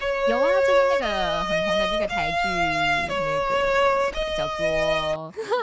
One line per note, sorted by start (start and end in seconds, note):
0.00 1.02 C#5
1.02 2.05 D#5
2.09 3.08 F5
3.08 4.12 C#5
4.13 5.16 D#5